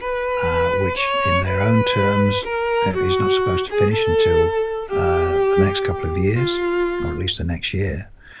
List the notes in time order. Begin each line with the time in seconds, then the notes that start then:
0.00 B4
0.96 C#5
1.45 B4
2.44 A#4
2.94 F#4
3.70 G#4
3.92 A4
4.88 G4
6.33 F4